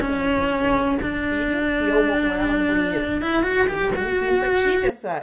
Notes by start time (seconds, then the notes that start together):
0.00 C#4
1.02 D4
3.21 E4
3.42 F#4
3.67 G4
3.95 F#4